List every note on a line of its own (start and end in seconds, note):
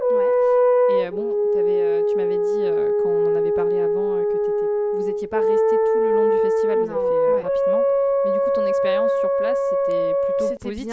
0.00 1.05 B4
1.11 5.31 G#4
5.31 6.89 A4
6.91 7.43 B4
7.43 10.57 C#5